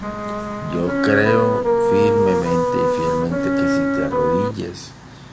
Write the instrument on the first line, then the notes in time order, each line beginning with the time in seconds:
bassoon
0.01 G#3
0.85 C#4
1.23 B3
1.63 A#3
2.43 B3
3.30 C#4
4.09 B3